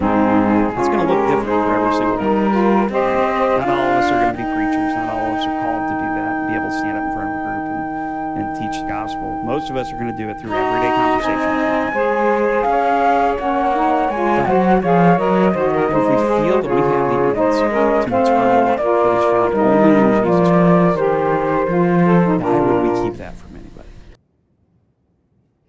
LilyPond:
<<
  \new Staff \with { instrumentName = "flute" } { \time 4/4 \tempo 4 = 83 gis'4. ais'8 c''4 ais'4 | dis''4 f''4 g''2~ | g''1~ | g''2~ g''8 ais''4 gis''8~ |
gis''4. f''4 fis''4 gis''8 | fis''8 f''8 dis''2 cis''4 | dis''4 f''4 d''4 dis''4 | d''4 c''2 ais'4 | }
  \new Staff \with { instrumentName = "saxophone" } { \time 4/4 dis'4 f'8 g'8 gis'4 ais'4 | c''4 ais'2.~ | ais'1~ | ais'2~ ais'8 dis''4.~ |
dis''8 c''4 cis''2~ cis''8 | c''8 cis''4 c''16 ais'16 c''4 gis'4 | c''8 ais'8 c''4 ais'2~ | ais'2~ ais'8 a'8 f'4 | }
  \new Staff \with { instrumentName = "saxophone" } { \time 4/4 c'4 cis'4 dis'4. f'8 | g'4 f'4 dis'2~ | dis'1~ | dis'2~ dis'8 fis'4 dis'8~ |
dis'8 gis'2 cis'8 dis'8 f'8 | fis'8 gis'8 ais'8 fis'8 dis'8 gis'16 fis'16 f'4 | dis'8 cis'8 c'4 f'4 dis'4 | f'4 g'4 f'8. dis'16 d'4 | }
  \new Staff \with { instrumentName = "cello" } { \time 4/4 gis,4 gis2 g4 | c'4 d'4 dis'2 | dis1~ | dis2~ dis8 dis'4 c'8~ |
c'8 gis4 cis'4 ais4 gis8 | fis8 f8 fis8 dis8 gis4 cis4 | gis4 a4 ais4 g4 | f4 dis4 f4 ais,4 | }
>>